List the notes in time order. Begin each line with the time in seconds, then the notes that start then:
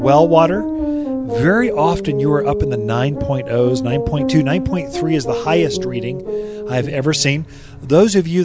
0.00 D4
0.54 D#4
0.78 D4
1.04 C4
1.28 A#3
1.55 G#3
1.79 G3
2.06 G#3
3.14 C#4
3.63 C4
3.88 A#3
4.16 C4
4.67 C#4
4.93 F4
5.24 A#3
5.44 G#3
5.72 F#3
6.25 G#3
6.80 C#3